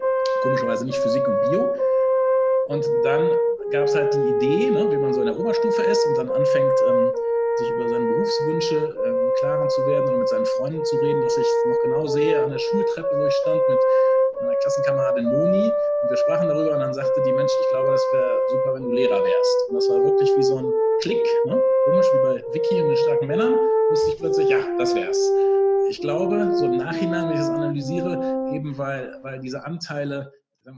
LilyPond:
\new Staff \with { instrumentName = "horn" } { \time 4/4 \tempo 4 = 67 c''4 cis''4 c''4 ais'4 | gis'2 ais'4 c''4 | ais'2 c''2 | ais'4. a'8 ais'8 cis''8 c''4 |
cis''4 d''2 c''4~ | c''4 b'4 g'4 a'8 ais'8 | c''4 ais'4 a'4 g'8 f'8 | g'4 f'4 e'4 c'4 | }